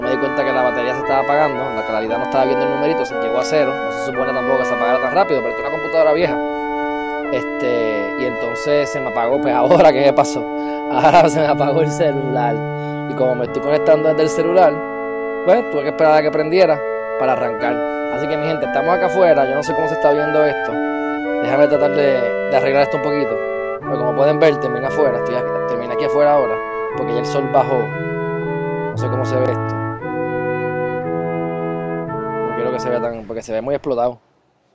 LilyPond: <<
  \new Staff \with { instrumentName = "trumpet" } { \time 4/4 \tempo 4 = 58 d''4 e''8 fis''8 g''4 fis''4 | d''4 e''4 fis''4 e''4~ | e''4 fis''2.~ | fis''4 e''2.~ |
e''4 fis''4 g''4 a''8 g''8 | fis''4 e''2 d''4~ | d''4 cis''4 b'2 | a'4 b'4 gis'4 a'4 | }
  \new Staff \with { instrumentName = "horn" } { \time 4/4 a'2 b'4 cis''4 | b'4 a'2.~ | a'1~ | a'1 |
cis''4 d''2 e''4~ | e''8 d''4. cis''4 a'4 | b'4 a'2 gis'4 | e'4 fis'4 e'2 | }
  \new Staff \with { instrumentName = "trombone" } { \time 4/4 fis'4 e'4 d'4 cis'4 | fis'4 e'4 d'4 e'4~ | e'4 d'2.~ | d'4 cis'2. |
a'2 b'4 a'4~ | a'8 b'16 c''16 b'4 a'8 g'8 fis'4 | e'2 fis'4 e'8 d'8 | cis'4 b2 a4 | }
  \new Staff \with { instrumentName = "tuba" } { \time 4/4 d'4 cis'4 b4 ais4 | b4 cis'4 d'2 | cis'4 d'2 d4~ | d4 a2.~ |
a4 d'8 cis'8 b4 cis'4 | d'4 g4 a4 d4 | gis4 a4 d4 e4 | a,4 dis4 e4 cis4 | }
>>